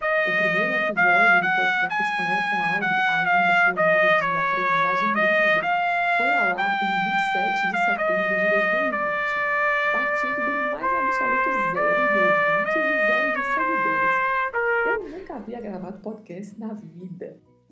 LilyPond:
\new Staff \with { instrumentName = "trumpet" } { \time 4/4 \tempo 4 = 128 dis''2 f''4 fis''4 | gis''2 fis''4 f''4 | dis''4 cis''2 dis''4 | f''2 g''2~ |
g''8 f''8 dis''2 d''4~ | d''2. c''4~ | c''4 d''2 dis''4~ | dis''8 cis''8 c''2 ais'4 | }